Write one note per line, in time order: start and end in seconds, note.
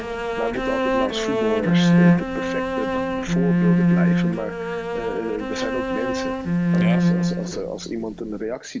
0.00 0.54 A#3
0.56 1.09 C4
1.09 1.63 A3
1.65 2.18 F3
2.18 3.25 C4
3.27 4.33 F3
4.33 5.40 A#3
5.40 6.44 C4
6.44 7.51 F3